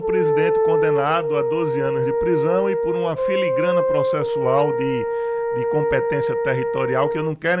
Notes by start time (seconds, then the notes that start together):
0.00 A4
1.06 A#4
3.15 C5
4.19 A#4